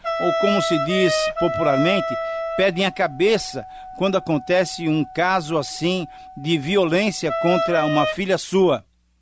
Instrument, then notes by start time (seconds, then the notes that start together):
clarinet
0.04 E5
0.88 D#5
1.35 E5
2.65 F#5
7.27 E5
7.69 D#5